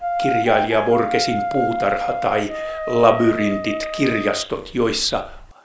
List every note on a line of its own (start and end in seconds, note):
0.00 0.45 F5
0.45 0.67 G5
0.70 0.89 G#5
0.89 2.45 F5
2.46 4.48 D#5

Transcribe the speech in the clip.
kirjailija Borgesin puutarha tai labyrintit, kirjastot, joissa